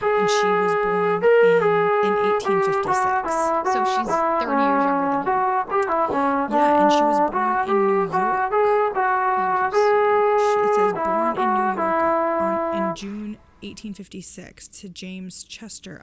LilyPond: \new Staff \with { instrumentName = "trombone" } { \time 4/4 \tempo 4 = 148 gis'2. ais'4 | gis'2 g'4 fis'4 | e'4 fis'4 e'4 cis'4~ | cis'4 fis'4 g'8 e'8 cis'4 |
d'2 fis'4 g'4 | fis'4 gis'4 fis'2 | gis'2. e'4 | fis'4 e'2. | }